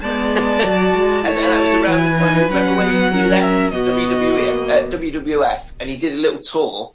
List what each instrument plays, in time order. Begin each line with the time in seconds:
0.00 cello G#3, viola B3, violin D5 A5
0.62 cello F#3, viola F#4
0.94 cello G#3
1.23 cello A3, viola E4, violin C#5
1.41 violin B5
1.54 violin A5
1.86 cello E3, violin B4 G#5
2.18 viola D#4
2.48 cello F#3, viola C#4, violin F#5
2.81 viola B3
3.11 viola C#4, violin A#4
3.41 violin E5
3.70 cello B2, viola B3, violin F#4 D#5
4.33 viola A#3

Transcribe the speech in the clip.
and, and that was around the time. You remember when he, he left WWE, uh, WWF and he did a little tour